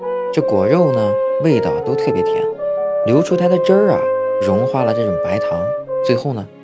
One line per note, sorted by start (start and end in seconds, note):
0.00 0.37 B4
0.39 1.48 C5
1.48 1.83 A#4
1.83 2.56 A4
2.57 3.29 D5
3.29 4.76 C5
4.76 5.85 D5
5.87 6.23 C5